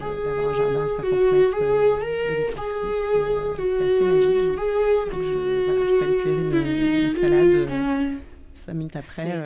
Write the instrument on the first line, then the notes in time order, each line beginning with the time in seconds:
viola
0.00 G#4
1.02 F#4
1.52 G#4
2.01 A#4
2.57 G#4
3.58 F#4
4.57 G#4
5.11 F#4
6.52 E4
6.63 D#4
7.15 F4
7.68 C#4